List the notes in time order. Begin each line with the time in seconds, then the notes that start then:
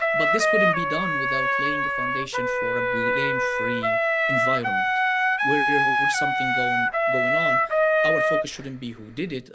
0.00 E5
0.39 D#5
0.73 C#5
2.33 B4
3.82 E5
4.63 F#5
5.38 G#5
6.13 F#5
6.92 E5
7.70 D#5